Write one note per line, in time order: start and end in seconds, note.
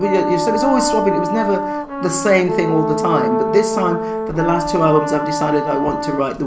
0.00 1.87 D4
1.87 2.45 C#4
2.45 4.33 A3
4.36 6.24 D4